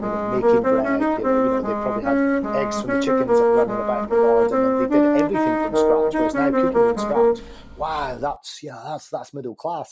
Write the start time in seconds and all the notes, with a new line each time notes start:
0.00 G#3
0.41 A#3
0.63 C4
0.82 C#4
0.99 D#4
1.23 C4
1.62 G#3
2.01 C#4
2.42 G#3
2.86 C#4
3.05 C4
3.26 A#3
3.66 G#3
4.09 A#3
4.50 C4
4.89 D4
5.33 D#4
5.71 D#3
6.12 D#4
6.33 C#4
6.51 C4
6.73 A#3
6.95 G#3
7.13 A#3